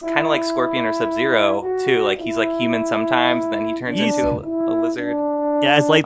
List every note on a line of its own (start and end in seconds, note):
0.01 1.61 E4
1.61 2.16 F#4
2.19 3.85 E4
3.86 4.41 D4
4.42 4.96 E4
4.96 6.04 D4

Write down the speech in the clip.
kind of like Scorpion or Sub Zero too. Like he's like human sometimes, and then he turns He's- into a, a lizard. yeah, as like